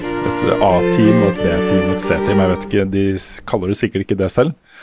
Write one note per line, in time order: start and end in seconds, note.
0.00 0.67 A#2
0.00 0.67 D4
0.00 0.68 F4
0.00 0.68 A#4
0.67 1.34 F3
0.67 1.00 F4
0.67 1.01 A4
0.67 1.36 C5
1.02 1.32 D#4
1.02 1.35 G4
1.32 2.01 F#3
1.32 2.65 D4
1.32 2.01 A4
1.32 2.01 D5
2.01 2.69 G3
2.01 2.68 G4
2.01 2.68 A#4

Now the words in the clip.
et A-team og et B-team og et C-team. Jeg vet ikke, De kaller det sikkert ikke det selv.